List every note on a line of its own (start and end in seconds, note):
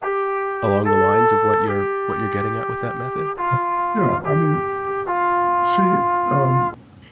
0.02 0.85 G4
0.85 1.67 A4
1.67 3.36 G4
3.36 4.21 F4
4.24 5.06 G4
5.06 6.74 F4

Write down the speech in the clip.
along the lines of what you're what you're getting at with that method? Yeah, I mean, see, um,